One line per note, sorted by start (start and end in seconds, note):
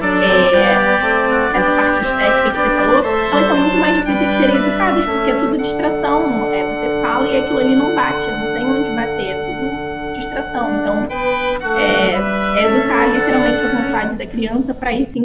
0.00 0.51 F#3
0.00 0.26 D4
0.00 0.50 A4
0.00 2.02 D5
0.27 0.52 C4
0.52 1.00 G3
0.52 1.00 B3
0.52 1.28 G4
1.00 1.51 A3
1.00 1.50 C4
1.30 1.54 F#4
1.51 2.01 B3
1.51 2.01 D4
1.51 3.01 G4
2.01 2.52 C4
2.01 2.53 C4
2.01 2.53 E5
2.54 3.03 B3
2.54 3.03 D4
2.54 3.04 D5
3.01 3.28 A3
3.01 3.53 A4
3.01 4.02 C5
3.01 3.54 E5
3.31 3.53 G3
3.53 4.03 F#3
3.53 5.07 D4
3.53 4.05 A5
4.05 5.05 G3
4.05 5.08 B4
4.05 4.53 G5
4.53 5.54 E5
5.05 5.55 A3
5.05 5.55 C#4
5.05 11.09 A4
5.55 10.59 D3
5.55 12.61 D4
5.55 11.08 F#5
10.59 11.10 D4
11.08 11.60 B3
11.08 11.59 B4
11.08 11.59 G5
11.60 12.13 A3
11.60 12.11 F#4
11.60 12.10 F#5
12.10 12.62 G3
12.10 12.63 B4
12.10 13.11 E5
12.62 13.11 A3
12.62 13.11 C#4
12.62 14.14 A4
13.11 14.12 D3
13.11 13.60 D4
13.11 14.14 F#5
13.60 14.10 C#4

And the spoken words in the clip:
é, essa parte estética que você falou, elas são muito mais difíceis de serem educadas, porque é tudo distração. É, você fala e aquilo ali não bate, não tem onde bater, é tudo distração. Então, é, é educar literalmente a vontade da criança para aí sim